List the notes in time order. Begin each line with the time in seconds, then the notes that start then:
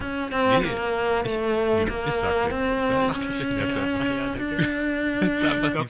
0.00 C#4
0.31 C4
0.64 A#3
1.24 A3
1.89 A#3
2.50 C4
3.12 C#4
4.37 D4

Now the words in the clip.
nee, ich, Lino, ich sag dir, wie es ist, ja? Ich, ich erklär's ja, einfach. Ja, danke. Es ist einfach die Dr.